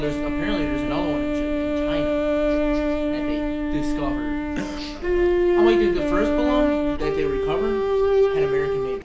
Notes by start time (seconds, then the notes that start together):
0.00 D4
5.02 F4
5.96 D4
7.00 G4